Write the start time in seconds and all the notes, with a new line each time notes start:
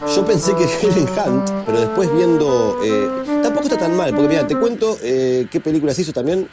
0.00 D3
0.41 E3
0.81 F#3
1.25 G3
1.64 A3
2.02 A#3
2.45 B3
2.87 C4
3.25 D4
3.67 D#4
4.09 D4
4.50 C4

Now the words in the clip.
Yo pensé que Helen Hunt, pero después viendo. eh, tampoco está tan mal, porque mira, te cuento eh, qué películas hizo también.